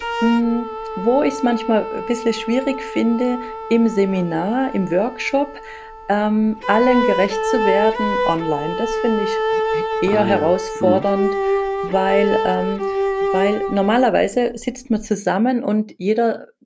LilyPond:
\new Staff \with { instrumentName = "violin" } { \time 4/4 \tempo 4 = 136 ais'4 a'2.~ | a'1~ | a'1~ | a'2. b'4~ |
b'8 a'4. b'4 a'4~ | a'1~ | a'4 g'2 a'4~ | a'4 g'2. | }